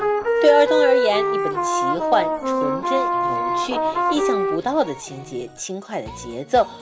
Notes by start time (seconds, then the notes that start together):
0.00 G#4
0.24 A#4
0.66 B4
1.12 G4
1.54 F4
1.97 D#4
2.41 C4
2.82 F4
3.74 D#4
3.94 F4
4.16 G4